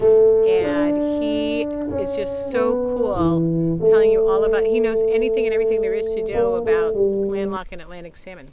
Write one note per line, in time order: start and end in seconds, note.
0.00 0.63 A3
0.63 1.89 D4
1.89 2.52 C#4
2.52 3.15 B3
3.16 3.79 E3
3.80 6.32 A3
6.34 6.64 A#3
6.64 6.94 A3
6.94 7.56 G3